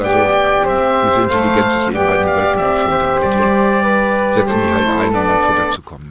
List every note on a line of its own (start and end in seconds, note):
0.00 0.64 B3
0.00 1.29 G4
0.00 0.64 D5
0.00 0.67 G5
0.64 1.29 C4
0.64 1.92 C5
0.64 1.27 E5
1.27 1.92 A3
1.27 1.93 A4
1.27 1.91 F5
1.92 2.56 B3
1.92 4.80 G4
1.92 2.89 D5
1.92 2.26 G5
2.26 2.56 F5
2.56 3.21 C4
2.56 3.20 E5
2.90 3.82 C5
3.21 4.49 G3
3.21 4.46 D5
3.82 4.46 B4
4.46 5.12 A3
4.46 5.75 A4
4.46 5.10 C5
4.81 5.11 E4
5.11 5.75 B3
5.11 5.75 D4
5.11 5.76 D5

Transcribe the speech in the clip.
Also diese Intelligenz ist eben bei den Wölfen auch schon da. Und die setzen die halt ein, um an Futter zu kommen.